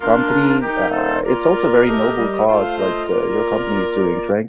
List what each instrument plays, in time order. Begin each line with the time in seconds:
0.00 bassoon A#3, clarinet D4, oboe F4, flute A#4
0.60 bassoon D#3, clarinet D#4, oboe G4
0.91 oboe A4, flute C5
1.23 bassoon A#3, clarinet F4, oboe A#4, flute D5
1.85 bassoon A3, clarinet G4, flute D#5
2.16 bassoon G3
2.45 bassoon A3, clarinet F4, oboe C5, flute F5
2.77 flute D#5
3.07 bassoon A#3, oboe A#4, flute D5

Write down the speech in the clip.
company. Uh, it's also a very noble cause what uh, your company is doing, trying